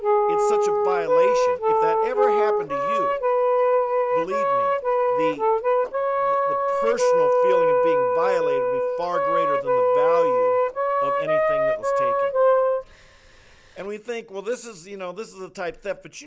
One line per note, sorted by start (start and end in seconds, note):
0.00 1.05 G#4
1.05 1.58 B4
1.58 2.11 A4
2.11 2.65 G#4
2.67 3.19 C#5
3.19 4.26 B4
4.27 4.81 C#5
4.81 5.35 B4
5.36 5.61 A4
5.61 5.87 B4
5.90 6.95 C#5
6.95 9.10 B4
9.10 9.63 C#5
9.64 10.71 B4
10.73 11.25 C#5
11.25 11.79 D#5
11.79 12.31 C#5
12.31 12.85 C5